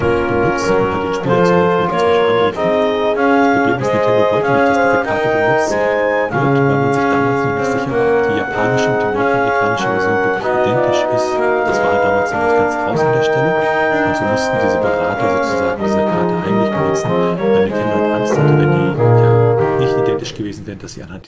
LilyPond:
<<
  \new Staff \with { instrumentName = "clarinet" } { \time 4/4 \tempo 4 = 95 ais'2 c''4 cis''4 | dis''4 f''4 dis''4 f''4 | g''4 gis''4 f''2~ | f''8 fis''2 f''4 fis''8~ |
fis''8 dis''8 d''8 dis''8 f''2~ | f''8 g''2. f''8~ | f''4 dis''2~ dis''8 cis''8 | c''4 ais'4 gis'4 g'4 | }
  \new Staff \with { instrumentName = "horn" } { \time 4/4 f'4 ais'4 a'4 ais'4 | gis'2 c''4 cis''8 c''8 | ais'4 c''4 gis'2~ | gis'8 ais'4 gis'2 ais'8~ |
ais'8 fis'8 f'8 fis'4 b'4 ais'8~ | ais'2~ ais'8 c''4. | cis''8 c''8 ais'8 gis'8 ais'8 g'8 gis'8 ais'8 | dis'4 f'4 dis'8 d'8 dis'4 | }
  \new Staff \with { instrumentName = "trombone" } { \time 4/4 cis'2 f'2 | dis'4 cis'4 gis'2 | dis'2 cis'2~ | cis'4. dis'4 cis'4.~ |
cis'8 dis'2. d'8~ | d'8 dis'2.~ dis'8 | cis'4 dis'4. cis'8 c'8 ais8 | gis4. f8 ais2 | }
  \new Staff \with { instrumentName = "double bass" } { \time 4/4 ais4 fis4 f4 ais4 | c'4 cis'4 gis4 cis'4 | dis'4 gis4 cis4 cis'4 | c'8 ais4 c'4 cis'4 fis8~ |
fis8 b4. ais8 gis4 ais8~ | ais8 dis4 dis'8 d'8 c'8 ais8 gis8 | ais8 gis8 g8 f8 g8 dis8 f8 g8 | gis4 d4 ais,4 dis4 | }
>>